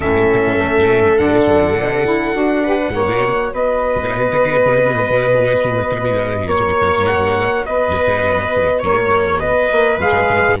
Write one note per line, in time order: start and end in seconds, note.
0.00 0.59 A2
0.00 1.17 C#4
0.00 2.63 A4
0.00 1.17 E5
0.59 1.17 A3
1.17 2.34 D3
1.17 2.04 D4
1.17 3.53 F#5
2.04 2.34 E4
2.34 2.93 D4
2.34 2.63 F#4
2.63 2.79 G4
2.63 2.92 B4
2.79 9.99 F#4
2.94 3.52 A#3
2.94 3.53 C#5
3.52 6.46 B3
3.52 6.47 B4
3.52 6.48 D#5
6.46 7.64 A#3
6.46 7.64 C#5
6.46 7.06 C#5
7.06 7.64 F#5
7.65 8.84 B3
7.65 8.79 B4
7.65 8.83 D#5
8.79 9.38 A#3
8.79 9.38 C#5
8.85 9.39 C#5
9.38 9.68 B3
9.38 10.56 B4
9.38 9.98 D#5
9.71 9.98 A#3
9.98 10.56 G#3
9.98 10.56 G#4
9.98 10.56 F5